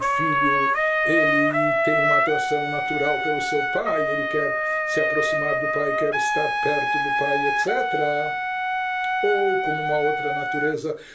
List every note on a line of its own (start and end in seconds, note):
0.00 0.74 C#5
0.74 1.51 D#5
1.52 2.27 E5
2.27 3.81 F#5
3.85 6.12 D#5
6.12 7.65 G#5
7.67 10.74 F#5